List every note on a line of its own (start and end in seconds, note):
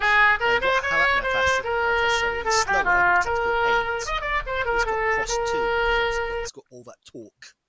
0.00 0.39 G#4
0.40 0.60 A#4
0.61 0.81 C5
0.82 1.22 C#5
1.22 1.63 C5
1.63 2.44 A#4
2.44 2.65 A4
2.66 2.84 G4
2.84 3.24 F4
3.24 4.05 A#4
4.06 4.21 D#5
4.21 4.41 D5
4.46 4.65 C5
4.65 4.85 A#4
4.85 5.26 A4
5.28 6.48 A#4